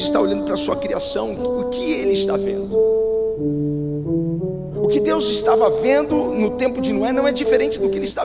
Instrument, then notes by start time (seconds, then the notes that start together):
tuba
0.00 D4
0.69 C#4
1.37 B3
2.01 G3
2.70 A3
3.36 D3
4.04 E3
4.38 F#3
4.74 G#3
5.41 A3
6.09 B3
6.76 C4
7.09 B3
7.42 A3
7.78 G3